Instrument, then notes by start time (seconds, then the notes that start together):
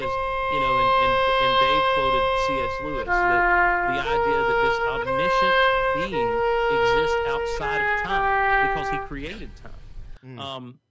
oboe
0.00 C5
3.06 F4
4.04 A#4
5.05 C5
6.12 A#4
7.60 G#4
8.08 G4